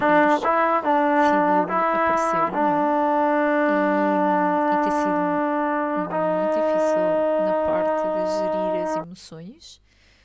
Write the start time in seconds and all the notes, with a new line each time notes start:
0.00 D4
0.43 E4
0.83 D4
1.68 E4
2.53 D4
6.11 D#4